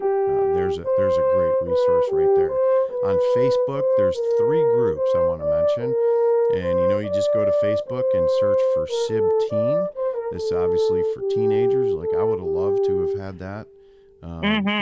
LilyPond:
\new Staff \with { instrumentName = "horn" } { \time 4/4 \tempo 4 = 145 g'2 c''2 | b'4 g'4 c''4 b'4~ | b'4 c''4 ais'2 | c''4 d''4 ais'2 |
c''4 d''2 c''4~ | c''4. ais'8 a'4 d''4 | c''8 ais'8 a'2 g'4~ | g'4 a'4 g'2 | }